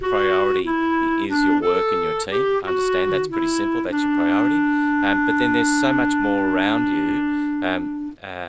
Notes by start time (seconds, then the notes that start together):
0.01 F#4
0.64 E4
1.29 D4
1.60 A4
2.30 G4
2.64 F#4
3.28 E4
3.89 D4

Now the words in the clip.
priority is your work and your team. Understand that's Mhm. pretty simple. That's your priority. Um, but then there's so much more around you um, uh,